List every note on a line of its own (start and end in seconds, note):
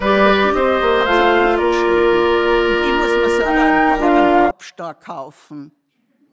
0.00 0.51 G3
0.00 1.07 G4
0.00 0.52 B4
0.00 0.53 D5
0.53 0.81 C4
0.53 1.57 C5
0.53 1.05 D#5
0.81 1.06 A#3
1.05 1.59 A3
1.05 3.44 F4
1.05 1.56 F5
1.56 3.45 A#3
1.56 4.49 A#4
1.56 3.42 D5
3.44 3.97 D#4
3.44 3.98 D#4
3.44 3.97 G5
3.98 4.51 D4
3.98 4.51 F4
3.98 4.51 F5